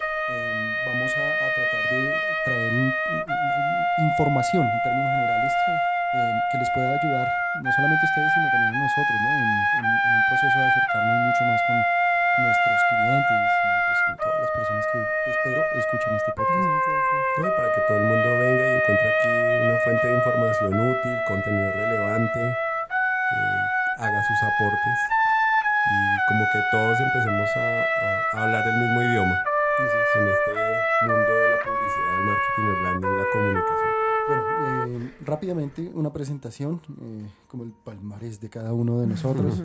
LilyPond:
\new Staff \with { instrumentName = "trumpet" } { \time 4/4 \tempo 4 = 55 dis''2. f''4~ | f''2. g''4 | gis''4 g''4 f''2~ | f''4 dis''2 c''4 |
dis''2. e''4~ | e''4 fis''4 gis''4 a''8 gis''8 | fis''4 e''4 fis''4 d''4 | e''8 d''8 cis''4~ cis''16 b'8 a'4~ a'16 | }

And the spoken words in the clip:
Eh, vamos a, a tratar de traer in- in- información en términos generales Sí. eh, que les pueda ayudar no solamente a ustedes, sino también a nosotros, ¿no? En, en- en un proceso de acercarnos mucho más con nuestros clientes y pues con todas las personas que espero escuchen este podcast. Mm, sí, es. ¿no? Y para que todo el mundo venga y encuentre aquí una fuente de información útil, contenido relevante, eh, haga sus aportes y como que todos empecemos a, a- a hablar el mismo idioma Así es. en este mundo de la publicidad, el marketing, el branding y la comunicación. Bueno, eh, rápidamente una presentación, eh, como el palmarés de cada uno de nosotros.